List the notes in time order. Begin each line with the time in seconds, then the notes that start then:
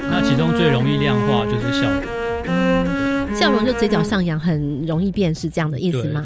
0.00 C#4
0.39 A#3
0.81 G#3
1.61 C#4
2.04 A#3
2.46 C4
2.86 C#4
3.27 G#3
3.69 A#3
3.88 G#3